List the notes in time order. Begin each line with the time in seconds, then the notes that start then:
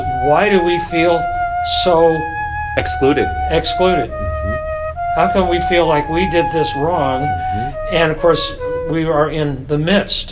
0.00 F#5
0.44 G#5
0.89 F5
1.95 G#5
2.77 F#5
3.64 F5
4.08 D#5
4.94 F5
5.38 F#5
5.83 A5
6.03 G#5
6.87 F#5
7.72 D#5
8.16 C#5
8.57 B4